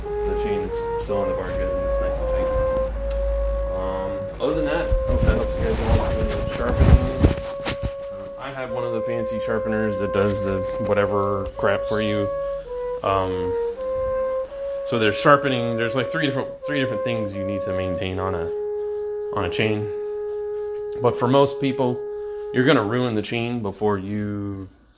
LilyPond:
\new Staff \with { instrumentName = "horn" } { \time 4/4 \tempo 4 = 83 gis'4 ais'8 c''8 cis''4 c''4 | cis''2 c''2 | cis''1 | c''1 |
cis''4. b'8 ais'4 c''4 | cis''2. c''4 | cis''4 gis'2.~ | gis'1 | }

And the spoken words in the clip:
The chain is still on the bar good and it's nice and tight. Um, other than that, I hope that helps you guys out with the sharpening. Um, I have one of the fancy sharpeners that does the whatever crap for you. Um, so there's sharpening. There's like three different three different things you need to maintain on a on a chain. But for most people, you're going to ruin the chain before you